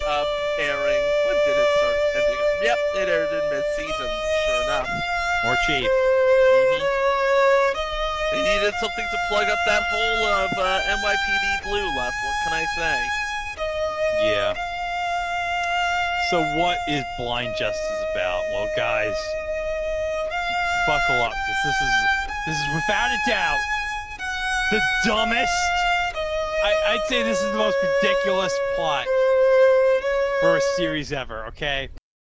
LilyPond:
\new Staff \with { instrumentName = "violin" } { \time 4/4 \tempo 4 = 62 d''1 | dis''4 f''4 c''4 cis''4 | dis''4 f''2 g''4 | gis''2 dis''4 f''4~ |
f''2 dis''2~ | dis''4 f''4 g''4 gis''4~ | gis''4 fis''4 f''4 dis''4 | cis''2 c''4 cis''4 | }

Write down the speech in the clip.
up airing. When did it start ending yep it aired in mid-season sure enough. More chief. hmm they needed something to plug up that hole of uh, nypd blue left what can i say Yeah. So what is Blind Justice about? Well, guys, buckle up because this is this is without a doubt the dumbest. I, I'd say this is the most ridiculous plot for a series ever. Okay,